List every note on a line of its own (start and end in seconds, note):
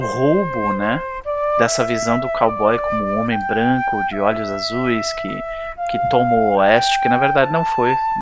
0.00 1.23 C5
1.24 1.65 D5
1.65 2.46 E5
2.46 3.28 D5
3.30 4.11 G5
4.11 5.75 E5
5.76 6.56 F5
6.56 7.38 G5
7.40 8.21 A5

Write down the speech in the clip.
roubo, né? Dessa visão do cowboy como um homem branco de olhos azuis que que tomou o Oeste, que na verdade não foi,